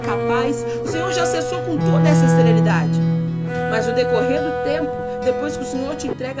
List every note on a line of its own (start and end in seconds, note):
0.00 0.87 A#3
0.91 1.77 B3
1.77 3.47 E3
3.47 6.08 B3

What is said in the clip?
capaz. O Senhor já cessou com toda essa esterilidade. Mas no decorrer do tempo, depois que o Senhor te entrega